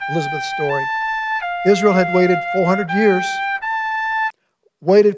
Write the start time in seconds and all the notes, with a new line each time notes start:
0.00 G5
0.69 A5
1.41 F5
2.88 G5
3.61 A5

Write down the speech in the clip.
Elizabeth's story. Israel had waited 400 years, waited